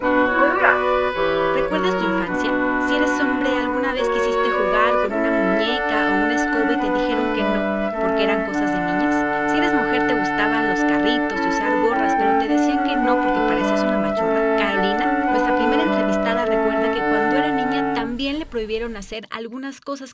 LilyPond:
<<
  \new Staff \with { instrumentName = "flute" } { \time 4/4 \tempo 4 = 106 b'8 cis''8 d''4 cis''2 | b'2. cis''4 | d''4 e''4 fis''2~ | fis''4 e''2 fis''4~ |
fis''1 | a''4 g''4 fis''2 | e''2 fis''2 | e''2 fis''2 | }
  \new Staff \with { instrumentName = "oboe" } { \time 4/4 fis'4 b'2 ais'4 | fis'2. cis''4~ | cis''8 b'8 a'2. | b'2 a'2~ |
a'1~ | a'2. b'4~ | b'4 a'2 b'4~ | b'4 a'2. | }
  \new Staff \with { instrumentName = "clarinet" } { \time 4/4 d'8 e'8 fis'4 g'4 fis'8 e'8 | d'2. fis'4~ | fis'4 e'4 d'2~ | d'2 cis'4 d'4~ |
d'1 | e'8 d'8 e'8 cis'8 d'2~ | d'4 cis'4 d'2~ | d'4 cis'4 d'4 cis'4 | }
  \new Staff \with { instrumentName = "bassoon" } { \time 4/4 b,4 b4 e4 fis4 | b,2 b4 ais4 | b4 cis'4 d'4. cis'8 | b8 a8 g4 a4 d4~ |
d2. d'4 | cis'8 b8 cis'8 a8 d'8 cis'8 b8 a8 | g4 a4 d'8 cis'8 b8 a8 | g4 a4 d2 | }
>>